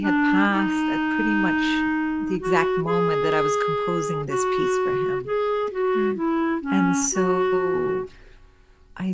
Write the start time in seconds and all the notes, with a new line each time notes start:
0.00 D4
0.48 D#4
2.39 F#4
2.84 G#4
4.27 F#4
5.24 G#4
5.71 F#4
6.15 E4
6.60 C#4
7.11 F#4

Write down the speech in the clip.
had passed at pretty much the exact moment that I was composing this piece for him. mm, And so I